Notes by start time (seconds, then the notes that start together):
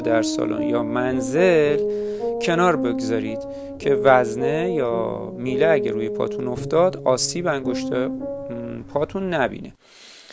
0.00 D#4
0.55 D4
1.11 C4
1.35 A#3
1.65 G#3
2.19 A#3
2.73 C4
3.25 C#4
3.82 G#3
4.38 A#3
4.90 F#3
5.46 G#3
6.56 C#3
7.63 C4
8.19 C#4